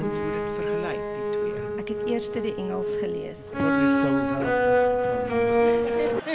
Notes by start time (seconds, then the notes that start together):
0.00 G#3
3.53 C#4
4.43 B3
5.28 A#3